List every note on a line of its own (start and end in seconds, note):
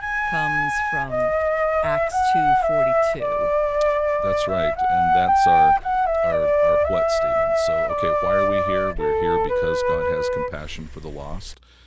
0.00 1.05 G#5
1.09 1.83 D#5
1.83 2.09 E5
2.11 2.62 F#5
2.62 3.15 E5
3.19 4.48 D5
4.48 4.74 E5
4.76 5.26 F#5
5.26 5.79 G5
5.83 6.06 F#5
6.06 6.32 E5
6.32 6.84 D5
6.84 7.88 E5
7.88 8.93 D5
8.98 9.48 A4
9.48 10.53 B4